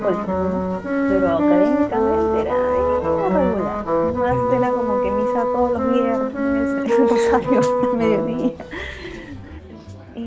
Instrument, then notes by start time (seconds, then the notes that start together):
bassoon
0.00 G#3
0.26 F#3
0.83 C#4
1.36 D4
1.90 A3
2.47 B3
3.01 E3
3.28 F#3
3.57 G#3
3.85 E3
4.14 B3
5.76 C4
6.33 C#4
6.87 A#3
7.43 B3
7.98 E3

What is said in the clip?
político, ¿no? Pero académicamente era eh, regular. Más era como que misa todos los viernes, rosario a mediodía. Y